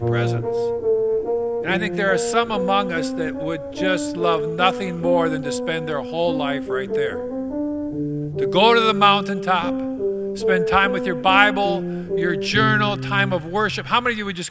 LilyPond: \new Staff \with { instrumentName = "tuba" } { \time 4/4 \tempo 4 = 144 ais,4 ais4 a4 ais4 | f4 ais4 b4 c'4 | cis'4 d'4 a4 b4 | c'4 b2 c'4 |
g8 a8 b8 c'8 d'4 d4 | g2. c'4 | g4 a4 b4 c'4 | f4 g4 c2 | }